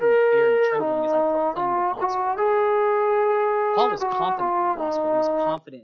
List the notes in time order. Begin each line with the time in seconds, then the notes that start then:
0.00 A#4
0.79 D#4
1.55 F4
2.00 F#4
2.37 G#4
4.00 F#4
4.39 F4
4.77 D#4